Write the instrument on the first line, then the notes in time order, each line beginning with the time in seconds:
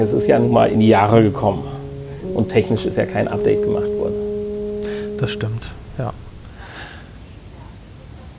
tuba
0.00 G#3
1.12 C#3
2.22 F#3
3.29 G#3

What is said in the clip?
es ist ja nun mal in die Jahre gekommen. Und technisch ist ja kein Update gemacht worden. Das stimmt, ja.